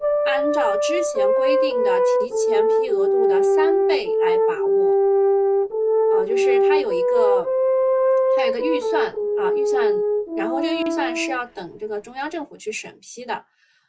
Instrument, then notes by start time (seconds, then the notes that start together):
horn
0.00 D5
1.15 C5
1.70 B4
2.30 A4
2.87 G4
4.04 A4
4.55 G4
5.70 A4
6.27 G4
6.87 B4
7.43 C5
8.57 B4
8.81 A4
9.13 G#4
10.26 E4